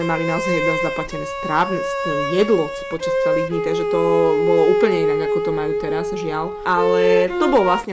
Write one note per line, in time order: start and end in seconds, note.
0.00 1.07 C5
1.10 2.99 C#5
2.99 3.50 C5
3.50 6.74 G#4
6.74 7.28 A4
7.28 7.55 F4
7.57 7.84 A#4